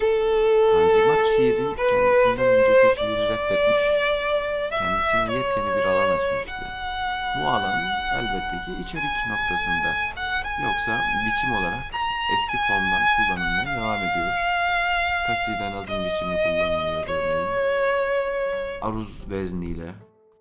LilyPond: \new Staff \with { instrumentName = "violin" } { \time 4/4 \tempo 4 = 102 a'2. b'4 | c''4 d''2. | e''4 cis''2 fis''4~ | fis''2.~ fis''16 gis''8.~ |
gis''4~ gis''16 fis''8 gis''2~ gis''16~ | gis''16 ais''4 gis''4. fis''8 f''8.~ | f''2. dis''4~ | dis''4 cis''2. | }